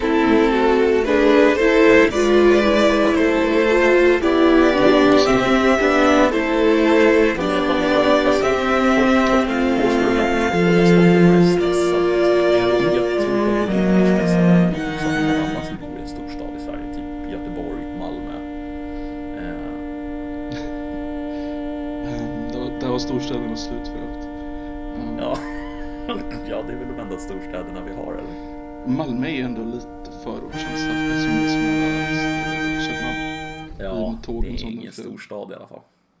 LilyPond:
<<
  \new Staff \with { instrumentName = "violin" } { \time 4/4 \tempo 4 = 57 a'4 b'8 c''8 d''4 c''4 | d''4 e''4 c''4 d''4 | e''4 f''2 d''4~ | d''4 dis''4 fis''4 f''4~ |
f''1~ | f''1~ | f''1~ | f''4 g''2. | }
  \new Staff \with { instrumentName = "violin" } { \time 4/4 e'8 fis'8 gis'8 a'8 b'4 a'4 | g'2 a'4 g'4~ | g'4 f'4 a'4 ais'4~ | ais'1~ |
ais'1~ | ais'1~ | ais'1~ | ais'1 | }
  \new Staff \with { instrumentName = "viola" } { \time 4/4 c'4 d'8 e'8 f'8 e'4 f'8 | e'8 d'8 c'8 d'8 e'4 d'4 | c'2 f'2~ | f'4 ais4 dis'4 d'4~ |
d'1~ | d'1~ | d'1~ | d'4 dis'2. | }
  \new Staff \with { instrumentName = "cello" } { \time 4/4 a2 gis4 a4 | b4 c'8 b8 a4 b4 | c'4 a4 f4 ais4~ | ais8 gis8 fis8 f8 dis4 ais4~ |
ais1~ | ais1~ | ais1~ | ais4 dis2. | }
>>